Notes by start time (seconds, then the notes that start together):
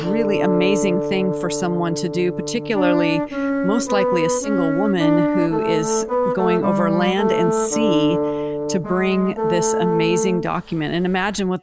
0.00 D3
2.72 D4
3.30 C#4
3.86 B3
4.41 C#4
4.97 D4
5.50 A3
6.08 B3
6.37 A3
6.60 G3
7.16 A3
7.69 D3
8.83 G#3
9.35 A3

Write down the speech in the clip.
really amazing thing for someone to do, particularly most likely a single woman who is going over land and sea to bring this amazing document. And imagine what